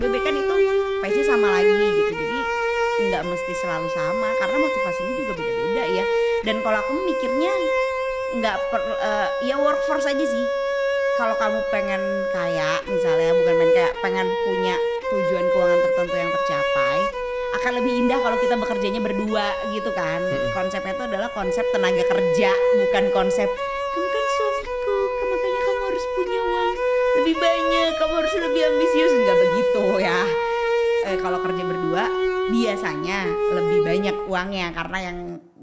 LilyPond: \new Staff \with { instrumentName = "violin" } { \time 4/4 \tempo 4 = 56 g'4 gis'4 ais'4 c''4~ | c''4 ais'4 c''2 | cis''1 | b'4 ais'4 c''4 cis''4 |
b'2 cis''2 | b'2 cis''4 b'4~ | b'8 ais'8 b'8 cis''8 dis''8 b'4. | ais'4 fis'2 gis'4 | }